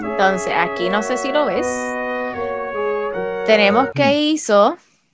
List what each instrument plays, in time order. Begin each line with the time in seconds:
0.00 tuba C#4, trombone G#4, horn C#5, trumpet E5
0.77 tuba A#3, trombone F#4
1.53 tuba B3, horn B4, trumpet D#5
2.33 tuba A#3, trumpet C#5, horn C#5
2.72 tuba G#3, trombone G#4
3.12 tuba F#3, trombone A#4, trumpet F#5